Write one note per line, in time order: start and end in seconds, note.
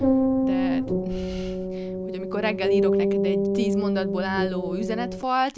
0.00 0.87 C4
0.89 2.62 F#3
2.62 4.35 G3
4.35 5.22 F#3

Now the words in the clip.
de hogy amikor reggel írok neked egy tíz mondatból álló üzenetfalt,